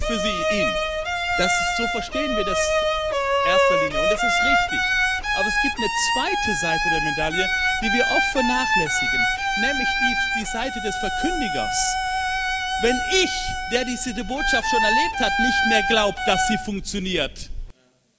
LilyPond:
\new Staff \with { instrumentName = "violin" } { \time 4/4 \tempo 4 = 115 dis''2 f''2 | dis''2 cis''4. dis''8 | f''4 fis''4 gis''4 ais''4 | gis''2 fis''4 g''4 |
a''4 fis''4 g''2 | fis''1~ | fis''2.~ fis''8 g''8 | a''4 g''2 fis''4 | }